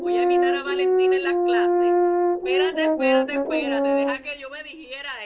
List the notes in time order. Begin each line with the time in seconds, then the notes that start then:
0.00 F4
0.65 F#4
1.21 F4
2.42 F#4
2.72 D#4
2.97 C4
3.30 C#4
3.48 D#4
3.59 C#4